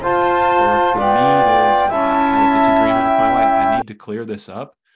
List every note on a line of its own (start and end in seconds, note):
0.00 0.95 F4
0.00 1.90 F4
0.00 0.95 C5
0.00 0.98 A5
0.97 1.91 B3
0.97 1.88 D5
0.97 1.91 G5
1.88 3.81 C#4
1.88 3.81 E4
1.88 3.79 E5
1.88 2.86 A5
2.88 3.82 G5